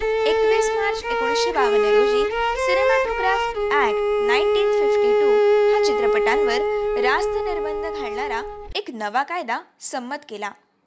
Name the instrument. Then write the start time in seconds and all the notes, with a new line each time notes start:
violin
0.00 A4
1.02 A#4
1.55 G#4
2.30 A#4
2.55 C5
3.09 A#4
3.54 G#4